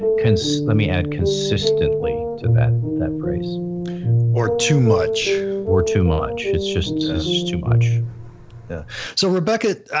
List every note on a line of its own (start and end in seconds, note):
0.00 0.40 A3
0.41 1.20 D3
1.20 1.60 G3
1.62 2.01 A3
2.01 2.41 A#3
2.43 2.82 A#2
2.82 3.22 D#3
3.22 4.03 F3
4.03 4.43 A#2
4.44 4.83 A#3
4.83 5.23 A3
5.24 5.65 G3
5.65 6.05 A3
6.05 6.43 A#3
6.43 6.84 G3
6.86 7.24 D#3
7.24 7.65 F3
7.65 8.05 A#2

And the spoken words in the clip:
cons- let me add consistently to that that phrase. Or too much. Or too much. It's just yeah. it's just too much. Yeah. So rebecca